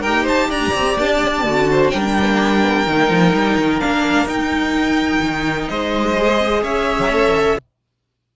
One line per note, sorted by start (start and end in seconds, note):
0.00 0.50 D#4
0.00 1.46 G4
0.00 0.22 A#4
0.00 0.25 G5
0.22 0.46 C5
0.22 0.51 A5
0.49 0.73 D4
0.49 1.67 D5
0.49 0.98 A#5
0.74 0.97 C4
0.98 1.44 D4
0.98 1.91 A5
1.44 1.91 D3
1.44 1.92 F#4
1.70 1.93 C5
1.91 2.87 G3
1.91 2.86 D4
1.91 5.69 A#4
1.91 3.80 G5
2.86 3.09 D#3
2.86 3.79 D#4
3.09 3.33 F3
3.33 3.57 G3
3.57 3.80 D#3
3.79 4.25 A#3
3.79 4.26 D4
3.79 4.27 F5
4.25 5.19 D#4
4.25 6.17 D#4
4.25 5.68 G5
5.20 5.67 D#3
5.68 6.62 G#3
5.68 6.63 C5
5.68 6.63 D#5
6.17 7.11 G#4
6.62 7.57 C#4
6.62 7.57 C#5
6.62 7.58 E5
7.11 7.58 A4